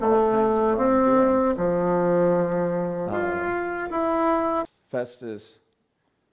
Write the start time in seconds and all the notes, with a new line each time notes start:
0.00 A3
0.77 C4
1.57 F3
3.11 F4
3.90 E4